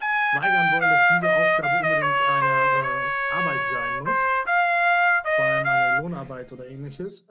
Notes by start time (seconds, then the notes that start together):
0.00 G#5
0.42 G5
0.81 F5
1.21 D#5
1.63 F5
1.82 D#5
2.02 C#5
2.41 C5
2.82 C#5
4.05 C5
4.46 F5
5.24 D#5
5.64 F5